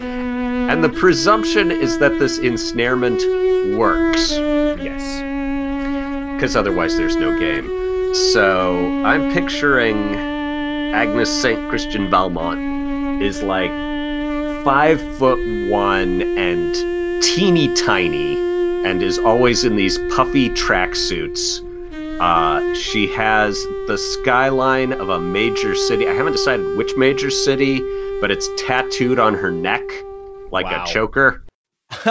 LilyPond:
\new Staff \with { instrumentName = "viola" } { \time 4/4 \tempo 4 = 63 b4 e'2 fis'4 | e'8 d'8 cis'2 e'4 | fis'4 cis'4 d'2~ | d'4 cis'4 d'2 |
f'1~ | f'2. dis'8 f'8 | g'1~ | g'1 | }